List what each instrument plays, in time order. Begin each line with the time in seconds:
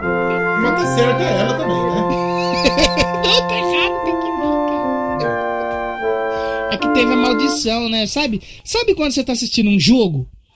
0.00 tuba F3, trombone C4, horn A4, trumpet F5
0.42 trombone F4
0.58 horn A#4
0.80 tuba C3, horn C5, trumpet G5
1.21 trombone E4
1.59 tuba F3, trombone F4, trumpet A5
3.59 tuba F4
4.03 tuba E4
4.37 tuba D4, horn D5
4.82 tuba C4
5.20 tuba A#3, trumpet G5
5.99 tuba A3, trombone E4, horn C#5
6.79 tuba D4, trombone F4, horn A4, trumpet F5